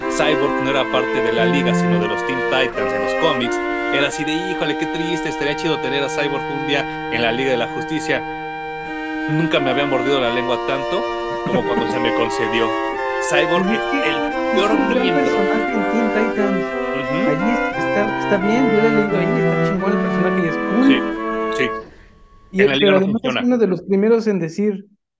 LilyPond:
<<
  \new Staff \with { instrumentName = "trumpet" } { \time 4/4 \tempo 4 = 88 c''2. d''4 | dis''4 f''4 g''2~ | g''1~ | g''2 f''4 ais''4~ |
ais''2. a''4 | g''2 f''2 | e''4. f''8 g''4 f''4 | e''4 d''2 cis''4 | }
  \new Staff \with { instrumentName = "violin" } { \time 4/4 g'4 a'2 ais'4 | c''4 ais'2.~ | ais'1~ | ais'2. d''4~ |
d''4 ais'8 c''8 cis''4 c''4 | d''4 c''8 ais'8 a'4 g'4~ | g'4 c''8 b'8 c''8 ais'8 a'4 | g'4 fis'4 e'2 | }
  \new Staff \with { instrumentName = "saxophone" } { \time 4/4 e'2 f'2 | g'4 f'4 dis'2~ | dis'1~ | dis'2 f'2~ |
f'4 g'2~ g'8 f'8~ | f'8 e'16 d'16 e'4 f'4 d'4 | c'8 b8 c'8 d'8 e'4. d'8~ | d'8 b8 a4 b4 a4 | }
  \new Staff \with { instrumentName = "cello" } { \time 4/4 c'4 a4 f4 ais4 | c'4 d'4 dis'2 | dis1~ | dis4 dis'4 d'4 ais4~ |
ais4 dis'4 e'4 f'4 | ais4 c'4 d'4 b4 | c'2 c4 d4 | e4 fis4 gis4 a4 | }
>>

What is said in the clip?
Cyborg no era parte de la liga, sino de los Teen Titans en los cómics, era así de, híjole, qué triste, estaría chido tener a Cyborg un día en la Liga de la Justicia. Nunca me había mordido la lengua tanto como cuando se me concedió. Cyborg Pues es es el es peor un gran miembro. personaje en Teen Titans. Allí es- está, está bien, yo lo he leído ahí, está chingón el personaje y es cool. sí. Y, En la liga pero no además es uno de los primeros en decir,